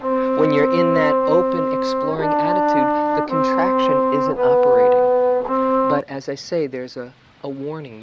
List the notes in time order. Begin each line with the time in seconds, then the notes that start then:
0.00 C4
2.20 D4
3.28 C4
4.34 B3
5.47 C4